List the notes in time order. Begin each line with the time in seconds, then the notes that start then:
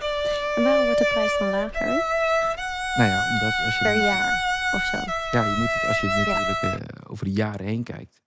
0.00 D5
1.74 E5
2.56 F#5
5.07 E5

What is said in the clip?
En waarom wordt de prijs dan lager? Nou ja, omdat als je... Per moet- jaar of zo? Ja, je moet het als je het natuurlijk eh, over de jaren heen kijkt.